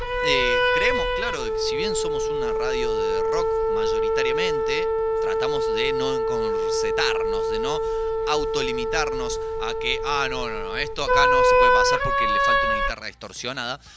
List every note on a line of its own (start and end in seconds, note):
0.00 1.37 B4
1.37 11.06 A4
11.06 11.99 B4
11.99 12.91 C#5